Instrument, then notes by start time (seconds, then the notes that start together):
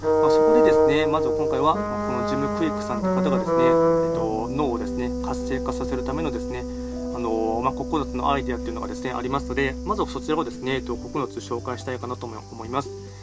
bassoon
0.02 D#3
1.73 G#3
3.01 F#3
3.44 E3
4.28 B3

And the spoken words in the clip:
まあ、そこでですねまず今回はこのジム・クイックさんという方がですね、えっと、脳をですね活性化させるためのですね あのまあ、9つのアイデアっていうのがですねありますのでまずそちらをですね、えっと、9つ紹介したいかなと思います。